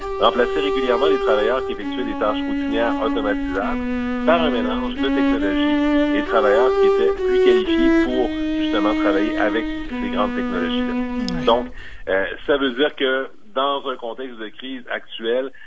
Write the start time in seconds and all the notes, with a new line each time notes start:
0.00 G4
1.82 C#4
3.61 B3
4.96 C#4
5.39 D4
6.26 G4
7.18 F#4
7.66 E4
8.08 D#4
9.90 B3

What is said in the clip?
remplaçaient régulièrement les travailleurs qui effectuaient des tâches routinières automatisables par un mélange de technologies et travailleurs qui étaient plus qualifiés pour justement travailler avec ces grandes technologies-là. Donc, euh, ça veut dire que dans un contexte de crise actuelle,